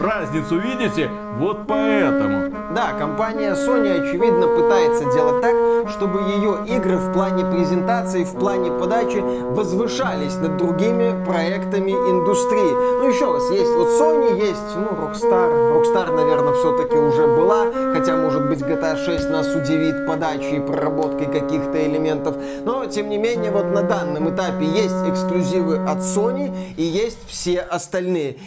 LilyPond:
\new Staff \with { instrumentName = "bassoon" } { \time 4/4 \tempo 4 = 72 gis2 cis'4 gis4 | cis'4 ais4 b8 ais8 gis4 | fis2 b,2 | fis2~ fis16 b4.~ b16~ |
b16 ais4 gis4 ais4 b8.~ | b16 ais4 c'4 cis'4.~ cis'16~ | cis'16 cis2.~ cis8. | f4 fis2. | }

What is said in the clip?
Разницу видите? Вот поэтому. Да, компания Sony, очевидно, пытается делать так, чтобы ее игры в плане презентации, в плане подачи возвышались над другими проектами индустрии. Ну, еще раз, есть вот Sony, есть, ну, Rockstar. Rockstar, наверное, все-таки уже была, хотя, может быть, GTA 6 нас удивит подачей и проработкой каких-то элементов. Но, тем не менее, вот на данном этапе есть эксклюзивы от Sony и есть все остальные.